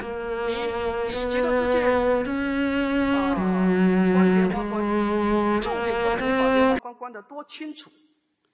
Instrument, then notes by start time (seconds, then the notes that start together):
cello
0.00 A#3
1.13 B3
2.25 C#4
3.36 F#3
4.53 G#3
5.62 A#3
6.19 C4